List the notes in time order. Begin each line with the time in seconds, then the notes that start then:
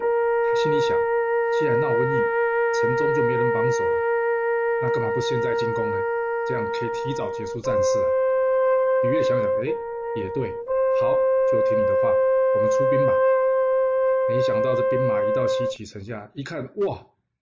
0.00 A#4
7.64 C5
9.66 A#4
10.66 C5